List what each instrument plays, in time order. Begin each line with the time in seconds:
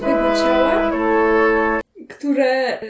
0.00 bassoon G#3, clarinet E4, oboe B4, flute E5
0.90 bassoon A3, oboe A4, flute C#5